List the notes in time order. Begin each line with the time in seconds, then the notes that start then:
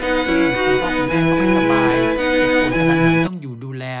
0.00 B3 D#4 B4 F#5
0.26 C#4 E4
0.54 D#4 F#4
0.82 B3 D#4
1.07 E3 E4 G#5
1.38 F#3
1.61 G#3
1.91 A3
2.16 B3 D#4 F#5
2.70 E3 E4 G#5